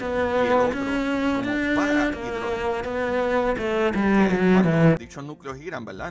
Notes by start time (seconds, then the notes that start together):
0.00 B3
0.73 C#4
1.43 D4
2.13 A#3
2.84 B3
3.57 A3
3.94 G3
4.29 F#3
4.63 E3